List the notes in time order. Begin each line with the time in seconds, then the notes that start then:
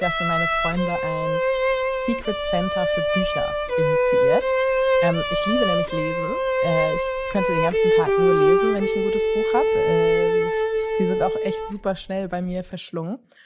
0.00 E5
0.75 C5
2.24 D5
3.68 B4
4.40 C5
5.13 D5
5.88 C5
7.34 B4
7.71 A4
8.05 G4
8.79 A4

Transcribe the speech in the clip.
Jahr für meine Freunde ein Secret Center für Bücher initiiert. Ähm, ich liebe nämlich Lesen. Äh, ich könnte den ganzen Tag nur lesen, wenn ich ein gutes Buch habe. Äh, die sind auch echt super schnell bei mir verschlungen